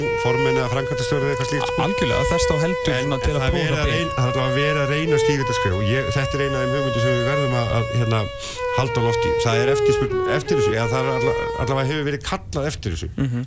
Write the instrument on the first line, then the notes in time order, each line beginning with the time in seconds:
violin
0.00 A#4
0.63 B4
3.79 C#5
5.05 A4
5.39 B4
5.70 C#5
8.55 B4
8.85 A#4
9.50 G#4
10.10 F#4
10.45 G#4
10.77 A#4